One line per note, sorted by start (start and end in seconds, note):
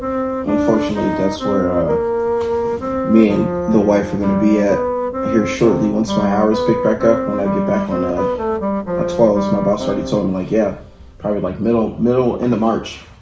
0.00 0.45 C4
0.45 0.92 D4
0.94 1.38 D#4
1.38 1.85 C4
1.86 2.79 A#3
2.79 3.26 C4
3.26 4.19 F3
4.21 4.66 G3
4.66 5.12 B3
5.12 5.58 C4
5.58 6.05 C3
6.06 6.49 G3
6.49 6.95 B3
6.98 7.43 C4
7.43 7.89 G3
7.89 8.12 C4
8.15 8.37 B3
8.37 8.60 A3
8.60 8.83 G3
8.85 9.32 F3
9.33 9.77 G3
9.77 10.23 C3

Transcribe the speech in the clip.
Unfortunately, that's where uh, me and the wife are going to be at here shortly. Once my hours pick back up, when I get back on uh, on twelves, my boss already told me like, yeah, probably like middle middle end of March.